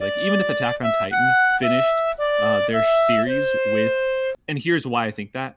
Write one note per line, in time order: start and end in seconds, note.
0.00 0.81 D5
0.82 1.09 E5
1.10 1.61 F#5
1.61 2.16 E5
2.17 2.72 D5
2.72 3.26 E5
3.26 4.35 C5